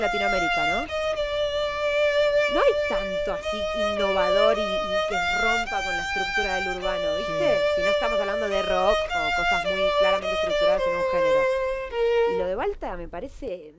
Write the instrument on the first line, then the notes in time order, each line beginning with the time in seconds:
violin
0.00 F5
0.88 D#5
1.16 D5
3.42 D#5
3.98 D5
4.54 D#5
5.10 F5
5.66 G5
6.82 D5
8.50 D#5
9.09 F5
9.64 D5
10.21 D#5
10.49 D5
10.77 C5
11.90 A#4